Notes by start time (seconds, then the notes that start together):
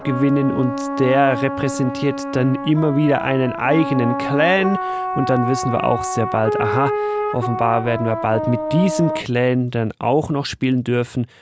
0.00 C#4
2.74 E4
3.65 C#4
4.62 F#4
6.44 G#4
7.40 F#4
7.84 E4
8.30 D#4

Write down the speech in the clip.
gewinnen und der repräsentiert dann immer wieder einen eigenen Clan? Und dann wissen wir auch sehr bald, aha, offenbar werden wir bald mit diesem Clan dann auch noch spielen dürfen.